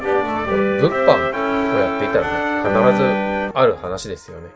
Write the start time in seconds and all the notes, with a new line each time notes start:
0.00 B3 D4 G4 D5
0.23 A3 A4
0.45 G3 G4 B4
0.90 C4 C5 E5
1.31 C#4 E4 A4 G5
2.20 D4 F#5
2.64 G3 B4 G5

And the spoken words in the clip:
あの、物販をやっていたらね、必ずある話ですよね。